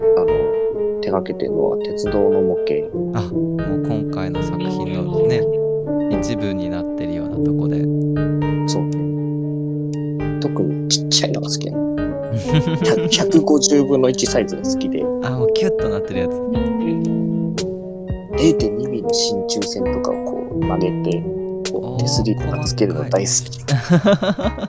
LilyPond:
\new Staff \with { instrumentName = "tuba" } { \time 4/4 \tempo 4 = 82 a4 gis8 fis8 gis4 a4 | f8 e8 d2 a4 | d'2 d2~ | d1 |
d'8 cis'8 b8 a8 g2 | c'8 b8 a4 b4 e4 | fis4 gis4 ais4 b4 | e4 fis4 b,2 | }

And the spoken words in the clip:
あの、手がけてるのは鉄道の模型。あもう今回の作品のね。うん一部になってるようなとこで。そうね。特にちっちゃいのが好きな の。100 150分の1サイズが好きで、あもうキュッとなってるやつ。うん。0.2ミリの真鍮線とかをこう曲げて、こう手すりとかつけるの大好き。